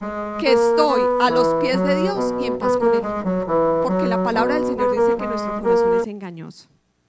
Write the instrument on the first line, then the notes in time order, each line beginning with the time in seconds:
bassoon
0.01 G#3
0.44 A#3
0.87 B3
1.28 E3
1.71 F#3
2.13 B2
2.60 B3
2.79 A#3
3.02 G#3
3.24 F#3
3.46 E3
3.87 F#3
4.32 B2
4.77 B3
4.95 A#3
5.18 G#3
5.63 A#3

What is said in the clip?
que estoy a los pies de Dios y en paz con Él. Porque la palabra del Señor dice que nuestro corazón es engañoso.